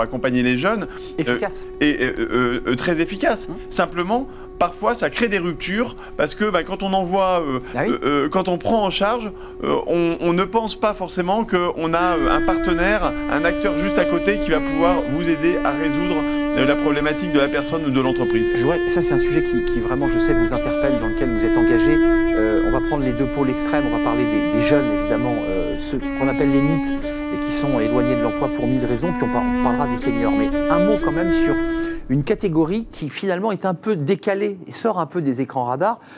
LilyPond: \new Staff \with { instrumentName = "viola" } { \time 4/4 \tempo 4 = 60 fis'1~ | fis'1~ | fis'1 | e'4 d'4. cis'8 d'4~ |
d'2 f'2 | e'8 d'8 e'2 d'4~ | d'2 cis'4 d'4~ | d'4 b4 cis'8 d'8 e'4 | }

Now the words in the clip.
accompagner les jeunes. Efficace. et très efficace. Hum. Simplement, parfois ça crée des ruptures parce que bah, quand on envoie, euh, ah euh, quand on prend en charge, euh, on, ne pense pas forcément qu'on a un partenaire, un acteur juste à côté qui va pouvoir vous aider à résoudre la problématique de la personne ou de l'entreprise. Je ça c'est un sujet qui, vraiment, je sais, vous interpelle, dans lequel vous êtes engagé. on va prendre les deux pôles extrêmes, on va parler des, jeunes évidemment, ceux qu'on appelle les NIT et qui sont éloignés de l'emploi pour mille raisons, puis on, on parlera des seniors. Mais un mot quand même sur une catégorie qui finalement est un peu décalée et sort un peu des écrans radars,